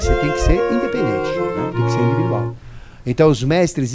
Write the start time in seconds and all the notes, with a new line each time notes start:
0.00 A3 F4 C5 F5
0.40 D#5
0.54 A#3 A#4 C#5
0.90 D#3 F#4 C5
1.33 F3 F4 A4
1.53 D#4
1.71 A#2 C#4 F4 A#4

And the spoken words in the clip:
Você tem que ser independente, né? tem que ser individual. Então, os mestres